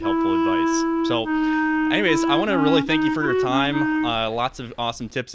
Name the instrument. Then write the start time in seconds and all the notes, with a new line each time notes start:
clarinet
0.00 E4
1.22 D#4
2.03 E4
2.46 C#4
2.84 D#4
3.20 E4 F#4
3.47 C#4
3.69 D#4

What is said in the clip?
helpful advice. So, anyways, I want to really thank you for your time. Uh, lots of awesome tips